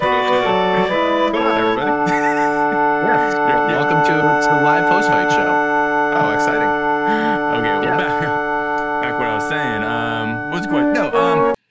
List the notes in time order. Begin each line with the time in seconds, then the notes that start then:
0.00 B3 F#4 B4 D5
0.43 F#3 A4
0.88 G#3 E4 B4
1.33 A3 A4 C#5
1.78 D3 D4 F#5
10.67 D4
11.11 A#3 C#4 C#5